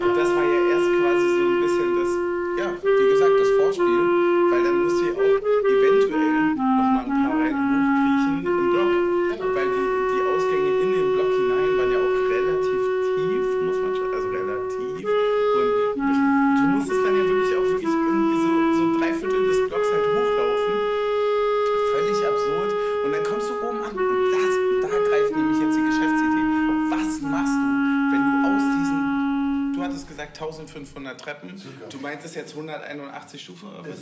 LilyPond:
\new Staff \with { instrumentName = "clarinet" } { \time 4/4 \tempo 4 = 64 f'2. g'4 | f'4. g'16 gis'16 g'8 dis'8 c'8 cis'16 dis'16 | cis'4 f'4 fis'2~ | fis'1 |
gis'4 cis'4 fis'4 e'4~ | e'8 fis'8 gis'2.~ | gis'4. fis'4 gis'8 dis'4~ | dis'4 cis'2. | }